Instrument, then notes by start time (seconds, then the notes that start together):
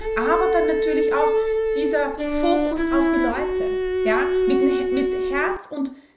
viola
0.00 A4
2.18 D4
2.77 E4
3.34 F#4